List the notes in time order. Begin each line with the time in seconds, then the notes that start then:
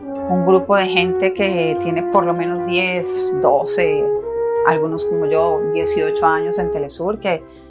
0.00 C#4
0.68 F#4
1.35 F4
2.88 F#4
3.56 G#4
4.22 A#4
4.88 G#4